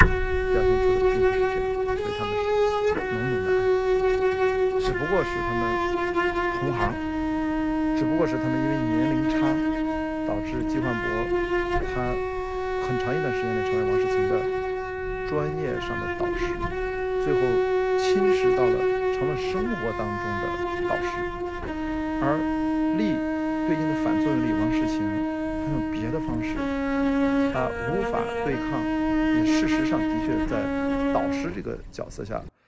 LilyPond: \new Staff \with { instrumentName = "cello" } { \time 4/4 \tempo 4 = 61 fis'2 gis'4 fis'4~ | fis'4 f'2 dis'4~ | dis'2. f'4 | fis'1 |
f'4 fis'2. | f'2 dis'2~ | dis'2. cis'4 | ais4 dis'2 cis'4 | }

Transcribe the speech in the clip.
表现出的并不是这样，所以他们是浓浓的爱，只不过是他们同行，只不过是他们因为年龄差，导致季焕博他很长一段时间内成为王世清的专业上的导师，最后侵蚀到了成了生活当中的导师，而力对应的反作用力，王世清。他用别的方式，他无法对抗，也事实上的确在导师这个角色下，